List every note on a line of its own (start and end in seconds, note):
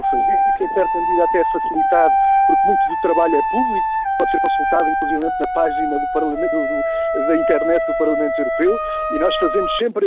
0.00 0.58 G5
0.58 1.74 A5
1.74 2.88 G5
2.88 4.04 A5
4.04 5.19 G5
5.20 6.34 F#5
6.34 8.64 E5
8.64 9.79 D#5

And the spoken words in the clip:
a fazer, isso em certa medida até é facilitado, porque muito do trabalho é público, pode ser consultado inclusive na página do Parlamento, do, da internet do Parlamento Europeu. E nós fazemos sempre